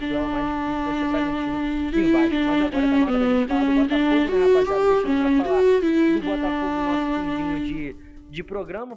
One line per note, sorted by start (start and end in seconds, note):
0.00 1.92 D4
1.92 2.31 E4
2.31 2.70 D4
2.73 3.07 C#4
3.07 3.46 B3
3.49 3.88 C#4
3.89 4.28 D4
4.28 4.65 F#4
4.65 5.04 G4
5.04 5.43 C#4
5.45 5.82 F#4
5.82 6.21 E4
6.21 7.77 D4